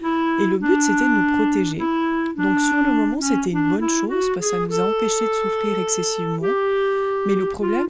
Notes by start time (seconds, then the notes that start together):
0.00 E4
0.59 D4
1.76 E4
2.34 D4
3.17 C#4
3.51 D4
3.78 E4
4.07 F#4
4.38 G#4
4.68 A4
6.40 G4
7.59 F4